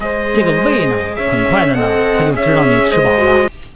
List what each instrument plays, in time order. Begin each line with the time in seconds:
0.00 cello G#3, viola G#4, horn C5, trumpet D#5
1.15 cello C#4, horn C#5, trumpet E5
1.74 cello C4, viola A4, horn D#5, trumpet F#5
2.32 cello C#4, viola G#4, horn C#5, trumpet E5
2.90 cello G#3, horn C5, trumpet D#5
3.17 viola F#4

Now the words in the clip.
这个胃呢，很快的呢，它就知道你吃饱了，